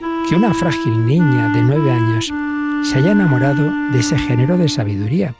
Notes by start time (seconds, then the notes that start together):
0.00 E4
1.15 D4
1.71 E4
2.25 D4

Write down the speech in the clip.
que una frágil niña de nueve años se haya enamorado de ese género de sabiduría,